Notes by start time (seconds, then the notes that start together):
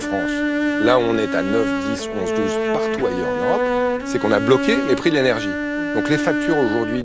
0.00 D4
1.00 C#4
1.98 A3
3.01 B3
4.00 C#4
5.01 D4